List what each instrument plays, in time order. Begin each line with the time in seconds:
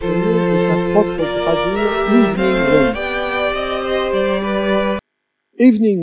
0.00 cello F3, viola F4, violin A4 C5
1.18 cello A#3, violin A#4 D5
1.75 cello A3, viola G4, violin E5
2.05 cello G3
2.34 cello A3, viola C4, violin C5 F5
2.93 cello B3, viola G4, violin D5 G5
3.52 cello C4, violin D#5
3.82 violin C5
4.12 cello G3, violin D5
4.43 violin B4